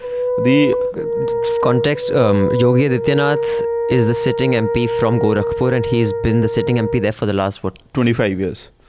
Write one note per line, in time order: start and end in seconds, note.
0.00 0.94 B4
0.94 1.90 A#4
1.91 2.86 B4
2.86 7.15 A#4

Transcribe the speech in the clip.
The Context: um, Yogi Adityanath is the sitting MP from Gorakhpur, and he's been the sitting MP there for the last what 25 years,